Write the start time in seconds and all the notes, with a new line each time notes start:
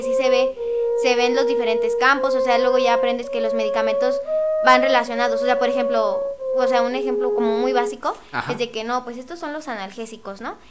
0.00 C5
0.56 A#4
2.13 C5
3.21 C#5
4.25 D#5
5.05 C#5
6.38 C5
6.91 G#4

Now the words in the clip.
sí se ve, se ven los diferentes campos, o sea, luego ya aprendes que los medicamentos van relacionados, o sea, por ejemplo, o sea, un ejemplo como muy básico es de que no, pues estos son los analgésicos, ¿no?